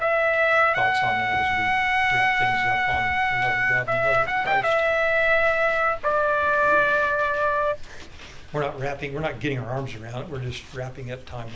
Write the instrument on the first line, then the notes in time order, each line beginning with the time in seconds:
trumpet
0.00 E5
0.74 F#5
3.86 E5
4.26 F#5
4.46 G5
4.63 E5
6.03 D5